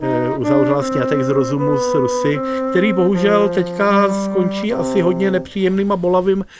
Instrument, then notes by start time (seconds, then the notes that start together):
bassoon
0.00 D#4
0.43 D4
0.78 C4
1.57 B3
2.32 C4
3.13 F3
3.87 G3
4.67 C3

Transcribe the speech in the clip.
uzavřela snětek z rozumu s Rusy, který bohužel teďka skončí asi hodně nepříjemným a bolavým